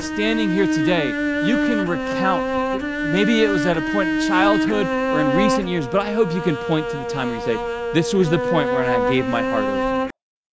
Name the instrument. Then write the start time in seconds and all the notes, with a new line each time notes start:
cello
0.00 D#4
0.94 D4
1.87 C4
2.80 D4
3.75 D#4
4.70 C4
5.62 A#3
8.23 B3
9.15 C4